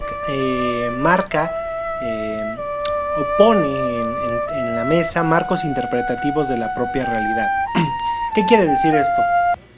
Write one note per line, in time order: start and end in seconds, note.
0.00 1.27 D5
1.29 2.56 E5
2.56 4.47 D5
4.47 5.10 E5
5.13 7.02 F#5
7.02 7.65 G5
7.66 8.29 A#5
8.30 8.62 A5
8.66 8.92 G5
8.92 9.54 F5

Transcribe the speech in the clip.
eh, marca eh, o pone en, la mesa marcos interpretativos de la propia realidad. ¿Qué quiere decir esto?